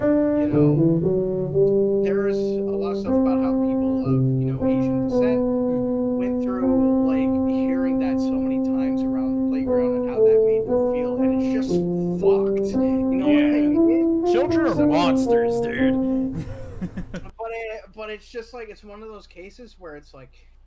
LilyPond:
\new Staff \with { instrumentName = "tuba" } { \time 4/4 \tempo 4 = 118 d'4 d8 e8 fis4 g4~ | g2 c'2 | c4 c'4 b2~ | b4 c'2.~ |
c'2. b4 | a4 b4 c'4 f4 | g4 c'4 d'4 e'4 | f'8 e'8 d'8 c'8 ais4 c'4 | }